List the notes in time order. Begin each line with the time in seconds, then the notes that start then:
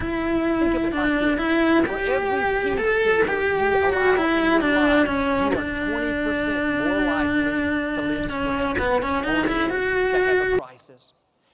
0.00 E4
0.92 D4
1.37 E4
1.86 G4
2.77 A4
3.27 G4
3.93 F#4
4.16 E4
4.60 D4
5.06 C#4
5.54 D4
8.29 C#4
8.78 B3
9.01 C#4
9.23 D#4
9.47 E4
9.69 F#4